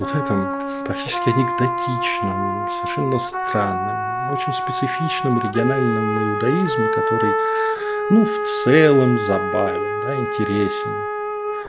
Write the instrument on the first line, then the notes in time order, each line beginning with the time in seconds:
trombone
0.00 C#4
1.11 F4
3.32 F#4
5.54 G#4
6.65 A4
7.77 G#4